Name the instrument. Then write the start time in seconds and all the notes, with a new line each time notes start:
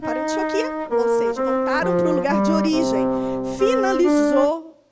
bassoon
0.01 D#4
0.89 A#3
1.35 C4
1.80 F3
2.28 G3
2.69 C3
3.57 C4
4.02 D4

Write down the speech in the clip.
para Antioquia, ou seja, voltaram para o lugar de origem. Finalizou